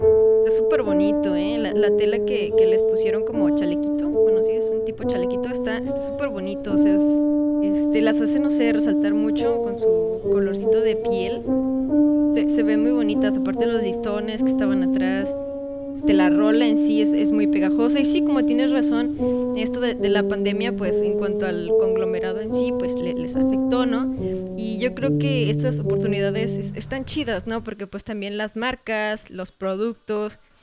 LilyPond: \new Staff \with { instrumentName = "tuba" } { \time 4/4 \tempo 4 = 72 a4 d'4 gis4 a4 | d'4 a4 b4 cis'4 | d'2.~ d'16 ais8 a16~ | a16 g8 a8 ais8 c'8 d'4. c'16~ |
c'16 ais4 c'4 cis'4 d'8.~ | d'2. b4 | g4 gis4 a4 b4 | c'4 fis4 d4 g4 | }